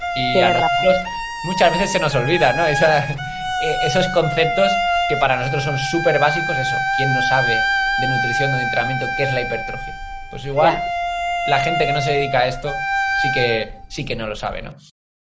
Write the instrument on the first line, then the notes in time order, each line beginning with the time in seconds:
violin
0.00 F5
1.04 A#5
2.10 G#5
3.17 F#5
4.22 F5
5.26 G5
10.55 F5
12.64 G5